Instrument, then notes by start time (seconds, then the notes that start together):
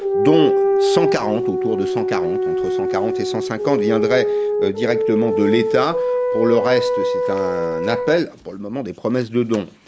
horn
0.00 G4
1.19 F#4
3.55 G#4
4.74 A4
5.90 B4